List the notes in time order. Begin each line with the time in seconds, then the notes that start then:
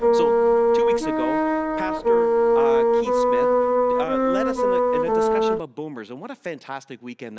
0.00 A#3
0.99 D#4
2.03 A#3
3.03 B3
4.05 C4
4.54 B3
5.05 A3